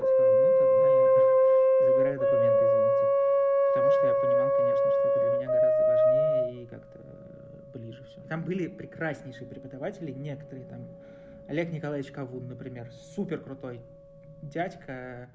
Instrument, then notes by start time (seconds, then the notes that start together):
horn
0.00 C5
2.17 C#5
5.45 D#5
6.54 C#5